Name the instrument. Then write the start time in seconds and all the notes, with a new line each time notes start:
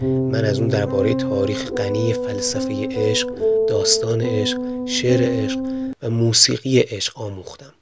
tuba
0.00 C3
0.85 C4
1.72 B3
2.54 C4
2.93 B3
3.38 A3
4.21 B3
5.07 C4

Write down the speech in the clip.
من از اون درباره تاریخ غنی فلسفه عشق داستان عشق شعر عشق و موسیقی عشق آموختم.